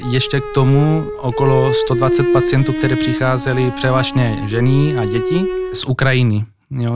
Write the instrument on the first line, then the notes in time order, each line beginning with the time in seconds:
viola
0.01 G#4
1.31 A4
1.90 F4
2.58 D#4
3.21 C#4
4.50 F#4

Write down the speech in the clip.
ještě k tomu okolo 120 pacientů, které přicházeli převážně ženy a děti z Ukrajiny, jo,